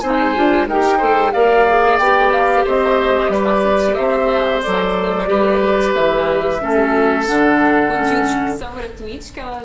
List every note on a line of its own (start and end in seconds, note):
0.00 0.35 C4
0.00 0.34 D#4
0.00 0.68 C5
0.00 0.66 G#5
0.34 0.67 D4
0.34 0.67 F4
0.67 1.33 D#4
0.67 0.99 G4
0.67 0.97 A#4
0.67 1.32 G5
0.97 1.32 A4
0.97 1.30 C5
1.32 1.98 A#3
1.32 1.66 A#4
1.32 2.65 D5
1.32 1.98 F5
1.68 2.01 G#4
1.98 2.64 B3
1.98 4.63 G4
1.98 2.31 G5
2.32 2.65 F5
2.65 3.29 C4
2.65 3.30 C5
2.65 3.31 D#5
3.29 3.95 G3
3.29 3.96 B4
3.29 3.94 D5
3.94 4.64 C4
3.94 5.29 C5
3.94 4.60 E5
4.62 5.29 F#3
4.62 5.26 A4
4.62 5.94 D5
5.26 5.95 G3
5.26 6.58 G4
5.26 6.61 B4
5.94 6.62 E3
5.94 7.26 E5
6.60 7.29 A3
6.60 7.26 C#4
6.60 8.60 A4
7.26 8.61 D3
7.26 7.92 D4
7.26 8.58 F#5
7.93 8.59 C#4